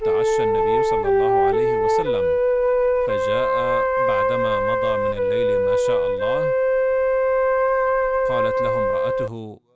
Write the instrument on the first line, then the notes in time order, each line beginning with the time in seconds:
flute
0.00 A4
1.03 G4
1.52 A4
2.04 B4
3.08 C5
5.15 B4
6.18 C5